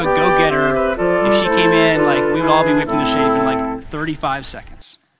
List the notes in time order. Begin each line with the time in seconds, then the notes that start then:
0.00 B3 G4 D5 G5
0.49 C4 C5 E5
0.75 B4
0.95 F3 F4 A4 D5
1.21 G3
1.43 A3 E4 C5
1.92 D3 F4 B4
2.38 E3 E4 G#4
2.62 D4
2.85 A2 C4 E4 A4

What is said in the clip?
a go getter. If she came in, like we would all be whipped into shape in like 35 seconds.